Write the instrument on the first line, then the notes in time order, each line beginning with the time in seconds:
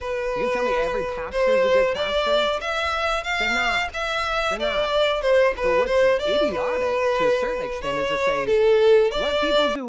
violin
0.00 B4
1.31 C5
1.94 D5
2.61 E5
3.23 F5
3.93 E5
4.59 D5
5.21 C5
5.56 B4
5.86 C5
6.19 D5
6.51 B4
7.81 C#5
8.46 A4
9.11 D5